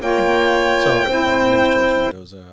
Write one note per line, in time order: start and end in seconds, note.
0.00 1.06 A#3
0.00 1.05 F4
0.00 1.06 C#5
0.00 2.11 G5
1.06 2.11 C4
1.06 2.11 E4
1.06 2.11 C5